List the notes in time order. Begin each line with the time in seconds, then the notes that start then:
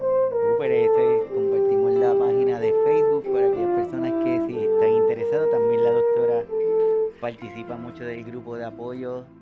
0.00 C5
0.31 A#4
0.61 A4
1.29 G4
2.58 A4
3.24 G4
3.55 F4
3.87 E4
4.52 A4
5.16 A#4
6.48 A4